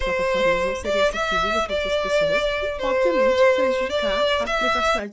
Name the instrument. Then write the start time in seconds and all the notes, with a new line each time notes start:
violin
0.00 C5
0.84 D5
1.12 E5
1.68 D5
2.78 C5
3.89 D5
4.46 E5